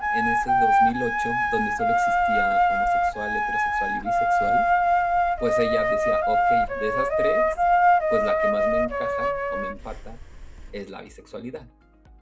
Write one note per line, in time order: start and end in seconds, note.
0.00 0.44 G#5
0.46 0.91 G5
0.93 1.78 G#5
1.78 3.12 F5
3.13 4.01 G#5
4.04 5.37 F5
5.37 6.22 D#5
6.22 6.66 F5
6.68 7.09 C#5
7.09 7.54 D#5
7.56 8.00 F5
8.00 8.88 D#5
8.89 9.78 C#5